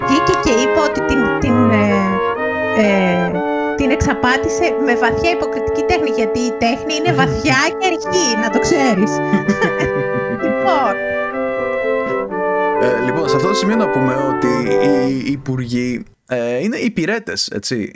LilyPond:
<<
  \new Staff \with { instrumentName = "trumpet" } { \time 4/4 \tempo 4 = 127 cis''4 c''4 ais'4 gis'4 | cis''4 dis''4 g''4 fis''4 | e''1~ | e''1~ |
e''4 d''4 e''4 d''4~ | d''2 e''4 d''4 | e''2 d''4 b'4 | c''4 b'4 a'4 g'4 | }
  \new Staff \with { instrumentName = "horn" } { \time 4/4 gis'2 g'4 dis'4 | ais'4. a'8 ais'8 a'4.~ | a'1~ | a'1~ |
a'2 g'4 fis'4 | b'2 c''4 d''4 | c''4. b'8 a'4. g'8~ | g'8 fis'8 g'4 fis'4 d'4 | }
  \new Staff \with { instrumentName = "trombone" } { \time 4/4 f'4 dis'4. cis'8 c'4 | f'4 dis'4 e'4 d'4 | cis'1~ | cis'1~ |
cis'4 d'4. cis'8 d'4 | g'1~ | g'4 c'4 d'2 | c'4 d'4. c'8 b4 | }
  \new Staff \with { instrumentName = "tuba" } { \time 4/4 cis4 gis4 dis4 gis,4 | ais4 c'4 cis'4 d'4 | a1~ | a1~ |
a4 fis4 a4 d4 | g2 c'4 b4 | c'8 b8 a8 g8 fis4 g4 | a4 b8 c'8 d'8 d8 g4 | }
>>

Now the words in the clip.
Βγήκε και είπε ότι την, την, ε, ε την εξαπάτησε με βαθιά υποκριτική τέχνη, γιατί η τέχνη είναι βαθιά και αρχή, να το ξέρεις. λοιπόν. Ε, λοιπόν, σε αυτό το σημείο να πούμε ότι οι υπουργοί ε, είναι υπηρέτες, έτσι.